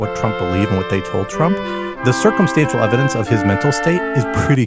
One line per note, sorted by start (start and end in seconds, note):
0.00 1.31 F3
0.00 1.30 A4
0.00 1.31 C5
0.00 0.65 F5
0.65 1.96 D5
1.31 1.93 G3
1.31 1.62 G4
1.31 1.96 B4
1.62 1.95 F4
1.93 2.58 C3
1.93 3.27 E4
1.93 2.62 G4
1.93 2.61 C5
2.60 3.25 C4
2.60 3.25 C5
2.60 3.25 G5
3.25 3.90 D4
3.25 3.92 D4
3.25 4.23 A4
3.25 3.90 F5
3.91 4.55 A3
3.91 4.55 C#4
3.91 4.55 E5
4.23 4.55 G4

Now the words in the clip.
what Trump believed and what they told Trump, the circumstantial evidence of his mental state is pretty